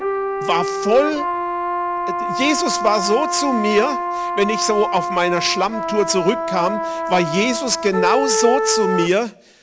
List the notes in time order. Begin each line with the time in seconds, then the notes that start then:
0.00 G4
1.14 F4
5.67 E4
7.92 A4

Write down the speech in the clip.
war voll Jesus war so zu mir, wenn ich so auf meiner Schlammtour zurückkam, war Jesus genau so zu mir,